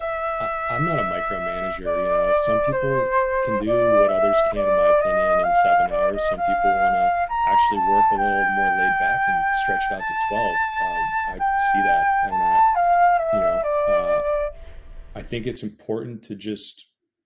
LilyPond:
\new Staff \with { instrumentName = "flute" } { \time 4/4 \tempo 4 = 132 e''1 | d''2 c''2 | d''4 e''4 d''4 dis''4 | f''4 d''8 dis''8 f''2 |
ais''4 a''4 g''2~ | g''2 a''2~ | a''4 g''2 a''4 | f''4 e''4 d''2 | }